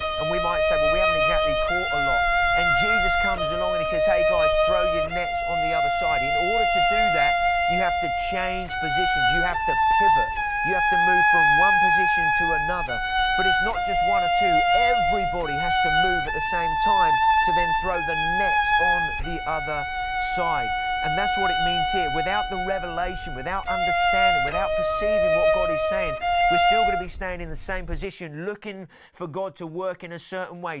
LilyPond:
\new Staff \with { instrumentName = "violin" } { \time 4/4 \tempo 4 = 71 dis''2 f''2 | dis''2 f''2~ | f''2~ f''16 fis''4 a''8.~ | a''16 gis''2. fis''8.~ |
fis''16 f''2 fis''4 a''8.~ | a''4~ a''16 gis''4. fis''4~ fis''16~ | fis''1 | f''4 dis''2 f''4 | }